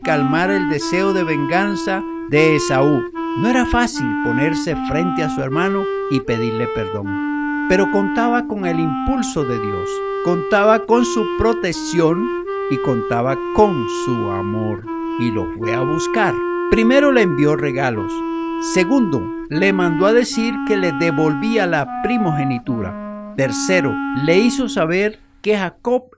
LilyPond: \new Staff \with { instrumentName = "clarinet" } { \time 4/4 \tempo 4 = 77 c'8 d'8 e'2 f'4 | e'4 d'4 c'4 g'4 | a'4 d'2 c'4 | g'2 f'4 dis'8 f'8 |
g'4 f'2 e'4 | f'2. e'4~ | e'4 d'4 cis'2 | b4 gis4 cis'2 | }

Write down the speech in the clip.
calmar el deseo de venganza de Esaú. No era fácil ponerse frente a su hermano y pedirle perdón. Pero contaba con el impulso de Dios, contaba con su protección y contaba con su amor y lo fue a buscar. Primero le envió regalos. Segundo, le mandó a decir que le devolvía la primogenitura. Tercero, le hizo saber que Jacob